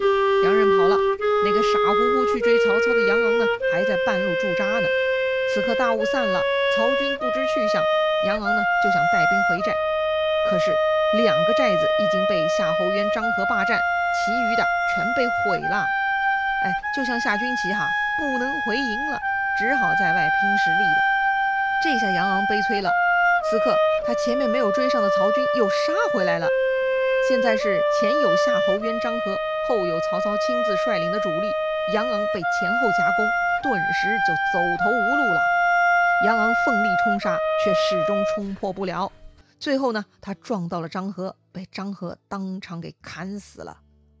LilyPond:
\new Staff \with { instrumentName = "clarinet" } { \time 4/4 \tempo 4 = 50 g'4 gis'4 ais'4 c''4~ | c''4 cis''4 dis''4 f''4 | dis''2. f''4~ | f''4 g''4 gis''2 |
g''2. f''8 dis''8 | d''2 c''4 d''4 | dis''2. f''4 | g''4 f''2 dis''4 | }